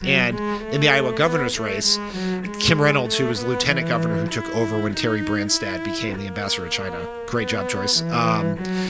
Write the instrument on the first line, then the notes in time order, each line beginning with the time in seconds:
cello
0.01 F#3
0.31 G#3
0.60 A3
1.21 B3
1.55 A3
1.83 G#3
2.13 F#3
2.45 G#3
3.05 A3
3.35 B3
3.67 E3
4.29 E4
4.93 D#4
5.47 E4
6.15 A#3
7.34 B3
7.95 E3
8.59 F#3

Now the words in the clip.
And in the Iowa governor's race, Kim Reynolds, who was the lieutenant governor who took over when Terry Branstad became the ambassador to China. Great job choice. Um,